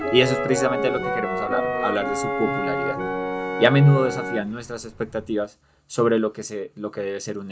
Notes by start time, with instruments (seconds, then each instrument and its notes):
0.00 tuba C#4, trombone G#4, horn C#5, trumpet E5
0.24 tuba B3
0.47 tuba A#3, trombone C#4, trumpet F#5
0.71 tuba G#3
0.97 tuba F#3, trombone F#4, horn B4
1.20 horn A#4, trumpet E5
1.48 tuba B3, horn B4, trumpet D#5
1.73 horn A#4
1.97 trombone C#4, tuba C#4, horn G#4, trumpet F5
2.46 tuba C#3
2.95 tuba F#3, horn A#4, trumpet F#5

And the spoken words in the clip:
Y eso es precisamente lo que queremos hablar, hablar de su popularidad. Y a menudo desafían nuestras expectativas sobre lo que, se, lo que debe ser un